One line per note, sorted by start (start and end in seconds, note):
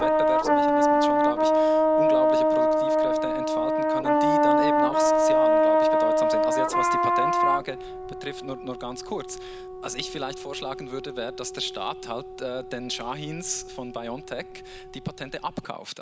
0.00 0.45 D#4
0.46 1.35 D4
1.35 4.04 D#4
4.04 4.92 D4
4.92 6.71 D#4
6.72 7.60 F4
7.60 15.65 F#4